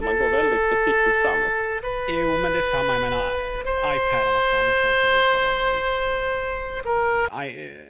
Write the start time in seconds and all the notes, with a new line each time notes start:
0.00 A4
1.83 B4
3.64 C5
6.84 A#4